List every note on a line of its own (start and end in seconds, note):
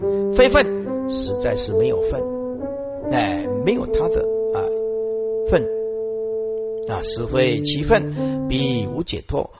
0.00 0.84 G3
0.85 1.26 C4
1.26 1.69 B3
1.70 2.13 A3
2.15 2.58 B3
2.59 3.02 C#4
3.02 3.43 D4
3.43 3.86 B3
3.86 7.29 A3
7.29 8.14 D3
8.16 8.57 C4
8.57 9.00 B3